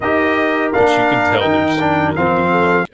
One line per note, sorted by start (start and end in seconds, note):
0.00 0.73 D#4
0.00 0.74 G4
0.00 2.49 A#4
0.00 0.72 D#5
0.72 1.43 A#3
0.72 1.40 D4
0.72 1.40 F5
1.40 2.15 D#3
1.40 1.76 D#4
1.40 2.11 G5
1.79 2.15 D4
2.15 2.85 F3
2.15 2.85 C4
2.15 2.85 F5
2.50 2.85 A4